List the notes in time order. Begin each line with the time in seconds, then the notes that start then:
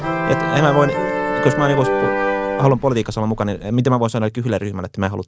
0.00 E3 E4 G4 C5
0.91 F#3 D4 A4
1.81 G3 G4 B4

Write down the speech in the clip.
ja mä voi, niin jos mä niin, haluan politiikassa olla mukana, niin miten mä voin sanoa kyhille ryhmälle, että mä en halua